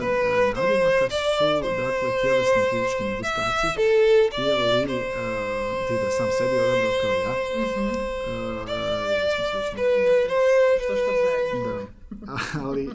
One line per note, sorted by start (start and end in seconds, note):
0.00 0.54 B4
0.55 1.09 C5
1.10 1.61 D5
1.61 3.22 C5
3.22 3.76 E5
3.76 4.30 A4
4.31 4.85 D5
4.88 8.66 C5
8.66 9.74 D5
9.76 10.28 B4
10.28 10.79 C5
10.79 11.87 B4